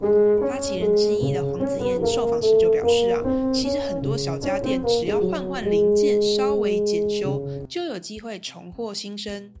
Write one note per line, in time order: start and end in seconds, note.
0.01 0.40 G#3
0.40 0.80 C#4
0.80 1.20 G#3
1.21 1.59 C#3
1.59 1.79 C#4
1.79 1.99 B3
2.02 2.41 A#3
2.41 2.81 A3
2.83 3.23 A#3
3.23 3.63 C4
3.63 4.01 C#4
4.01 4.42 C#3
4.42 4.63 C#4
4.63 4.83 C4
4.83 5.03 A#3
5.06 5.20 G#3
5.20 5.60 F#3
5.64 7.24 G#3
7.24 7.64 C#3